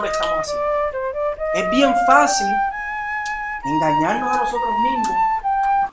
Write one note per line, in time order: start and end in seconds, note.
0.00 0.45 D#5
0.46 0.91 D5
0.92 1.13 C5
1.13 1.35 D5
1.37 1.81 D#5
1.81 2.26 F5
2.26 2.70 G5
2.70 3.61 G#5
3.62 4.07 A#5
4.07 4.52 G#5
4.53 4.95 A#5
4.95 5.40 A5
5.43 5.88 G5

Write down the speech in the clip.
lo estamos haciendo. Es bien fácil engañarnos a nosotros mismos